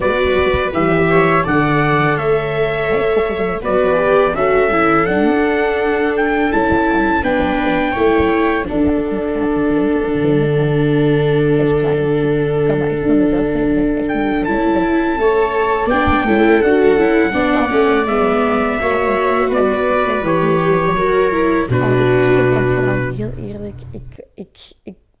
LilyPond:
<<
  \new Staff \with { instrumentName = "trumpet" } { \time 4/4 \tempo 4 = 83 d''4 e''4 fis''4 e''4~ | e''4 d''4 e''4 fis''4~ | fis''8 g''8 a''4 g''2 | fis''1~ |
fis''2.~ fis''8 g''8 | a''2 g''4 fis''4~ | fis''4 e''2 d''4 | cis''2 b'2 | }
  \new Staff \with { instrumentName = "viola" } { \time 4/4 b'4. cis''8 d''4 cis''4~ | cis''4 b'4 a'2~ | a'2 b'4 cis''4 | a'1~ |
a'1~ | a'4 cis''4 d''8 a'4. | d''2 cis''4 b'4~ | b'4 ais'4 fis'2 | }
  \new Staff \with { instrumentName = "viola" } { \time 4/4 fis'4 g'4 a'2~ | a'4 fis'8 g'8 fis'8 e'8 d'4~ | d'4 e'4 d'4 e'4 | d'1~ |
d'1 | e'4 a'4 d'8 e'8 fis'8 e'8 | d'8 cis'8 b4 fis'2 | g'4 fis'8 e'8 d'2 | }
  \new Staff \with { instrumentName = "tuba" } { \time 4/4 b4 e4 d4 a4~ | a4 b4 cis'4 d'4~ | d'4 cis'4 b4 a4 | d'2 d2~ |
d2 d'2 | cis'4 a4 b8 cis'8 d'8 cis'8 | b8 a8 gis4 ais4 b4 | e4 fis4 b,2 | }
>>